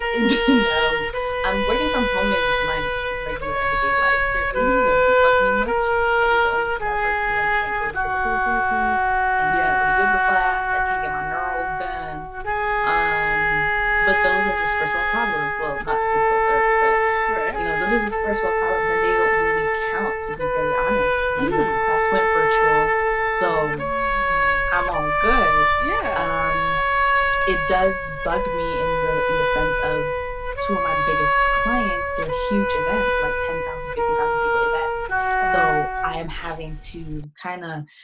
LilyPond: \new Staff \with { instrumentName = "oboe" } { \time 4/4 \tempo 4 = 53 ais'4 b'2 cis''4 | b'4 ais'4 gis'4 fis'4~ | fis'2. gis'4~ | gis'2 a'4. gis'8 |
a'2 b'4 a'4~ | a'4 cis''4 d''4 cis''4~ | cis''4 b'2 cis''4~ | cis''8 b'4. ais'4 fis'4 | }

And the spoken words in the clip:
no, um, working from home is my regular everyday life, so it really mm-hmm. doesn't bug me much. I think the only thing that bugs me, I can't go to physical therapy, and I yes. can't go to yoga class. I can't get my neurals done. Um, but those are just first world problems. Well, not physical therapy, but right. you know, those are just first world problems, and they don't really count, to be very honest, because my mm. yoga class went virtual, so oh. I'm all good. Yeah. Um, it does bug me in the in the sense of two of my biggest clients they're huge events like 10,000 50,000 people events oh. so i am having to kind of